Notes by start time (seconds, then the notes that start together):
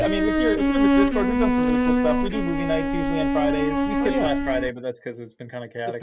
0.00 D#4
0.57 C#4
1.11 B3
2.32 C#4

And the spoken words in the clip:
I mean, if you're if you're in the Discord, we've done some really cool stuff. We do movie nights usually on Fridays. We skipped yeah. last Friday, but that's because it's been kind of it's chaotic.